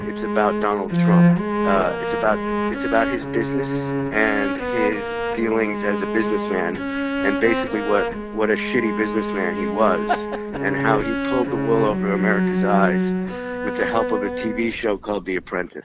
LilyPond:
\new Staff \with { instrumentName = "cello" } { \time 4/4 \tempo 4 = 131 gis2 f4 gis4 | ais4 gis4 cis'4 cis4~ | cis4 cis'4 b8. ais4 gis16~ | gis2~ gis8. cis'4~ cis'16~ |
cis'16 c'8 ais4 gis2~ gis16~ | gis2. cis4 | cis'4 cis4 fis2~ | fis4 b2. | }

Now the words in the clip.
it's about Donald Trump. Uh, oh. It's about it's about his business and his dealings as a businessman, and basically what what a shitty businessman he was, and how he pulled the wool over America's eyes with the help of a TV show called The Apprentice.